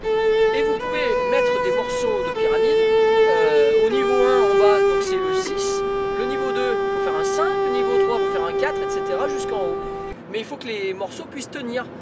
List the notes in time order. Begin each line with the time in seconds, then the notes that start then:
0.03 A4
0.79 B4
2.34 A4
3.90 G4
5.06 F#4
5.47 G4